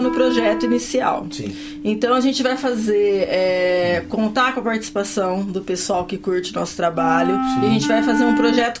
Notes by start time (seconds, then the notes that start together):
0.00 E4
0.81 D4
6.94 C4
7.79 D4